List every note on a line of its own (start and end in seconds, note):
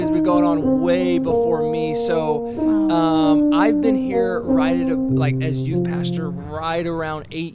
0.00 0.28 D#4
0.28 0.60 D4
0.62 1.26 C4
1.28 2.55 A#3
2.57 3.19 D#4
3.19 3.82 D4
3.82 4.11 C4
4.11 4.43 A#3
4.47 5.09 C4
5.09 5.71 C3
5.71 6.35 F3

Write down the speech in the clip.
has been going on way before me. So, Wow. um, I've been here right at a like as youth pastor right around eight